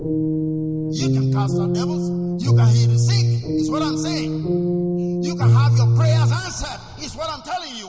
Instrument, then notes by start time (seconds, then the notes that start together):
tuba
0.00 D#3
0.98 C3
1.48 F3
2.45 A#2
3.44 D#3
4.44 F3
5.39 A#2